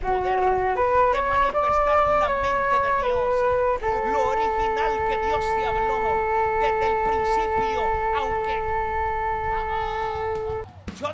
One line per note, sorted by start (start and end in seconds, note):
0.02 0.76 F#4
0.76 1.13 B4
1.13 1.51 C#5
1.53 2.28 D5
2.28 3.02 C#5
3.02 3.78 B4
3.81 10.64 A4